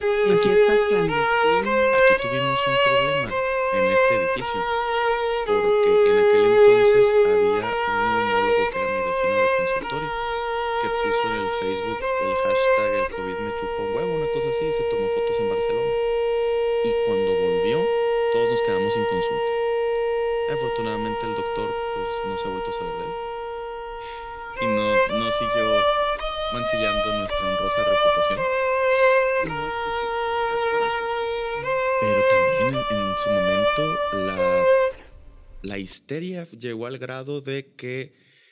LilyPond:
\new Staff \with { instrumentName = "violin" } { \time 4/4 \tempo 4 = 55 gis'4 ais'8 c''8 cis''4 c''4 | ais'4 gis'2 ais'4 | c''4 ais'2 c''4 | ais'1~ |
ais'1~ | ais'2~ ais'8 c''8 d''4 | dis''4 d''4 c''4 ais'4~ | ais'4 c''4 d''4. c''8 | }